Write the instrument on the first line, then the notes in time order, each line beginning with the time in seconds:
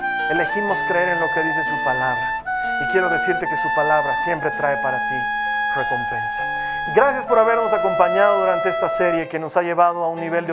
clarinet
0.00 G5
0.48 A5
2.45 F#5
3.43 A5
4.38 G#5
7.26 E5